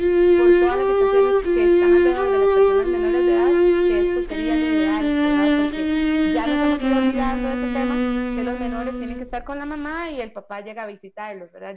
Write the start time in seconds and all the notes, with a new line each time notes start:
0.00 F4
0.70 G4
1.44 F4
2.16 G4
2.83 F4
4.30 D#4
5.00 D4
5.71 D#4
6.43 D4
6.79 C4
7.13 B3